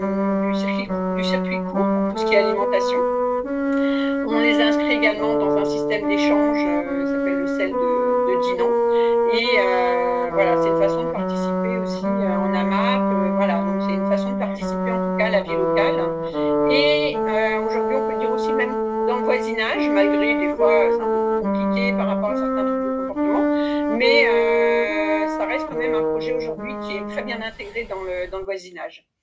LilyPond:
\new Staff \with { instrumentName = "bassoon" } { \time 4/4 \tempo 4 = 70 g4 fis4 g8 a8 b4 | cis'4 d'4 d4 d'4 | cis'4 b4 ais4 b4 | e4 fis4 g2~ |
g4 fis4 e4 d4 | a2. d'4 | ais8 a8 g4 c'4 d'4 | ais4 dis'4 dis4 gis4 | }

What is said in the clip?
circuit, du circuit court pour tout ce qui est alimentation. On les inscrit également dans un système d'échange euh, qui s'appelle le sel de, de Dinan. Et euh, voilà, c'est une façon de participer aussi euh, en AMAP. Euh, voilà, donc c'est une façon de participer en tout cas à la vie locale. Et euh, aujourd'hui, on peut dire aussi même dans le voisinage, malgré des fois c'est un peu plus compliqué par rapport à certains troubles de comportement, mais euh, ça reste quand même un projet aujourd'hui qui est très bien intégré dans le, dans le voisinage.